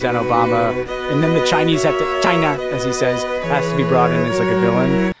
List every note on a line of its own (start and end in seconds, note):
0.00 0.86 B2
0.00 0.85 D#4
0.00 0.86 F#4
0.00 0.86 B4
0.85 1.71 B3
0.85 3.41 F#4
0.85 1.71 B4
0.85 1.72 D#5
1.71 2.55 A#3
1.71 2.55 C#5
1.71 2.57 E5
2.55 3.41 B3
2.55 4.27 B4
2.55 3.42 D#5
3.41 4.29 E3
3.41 4.27 G#4
3.41 5.12 C#5
4.27 5.12 F#3
4.27 4.71 F#4
4.27 5.12 A#4
4.73 5.12 E4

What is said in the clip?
down Obama, and then the Chinese have to China, as he says, has to be brought in as like a villain.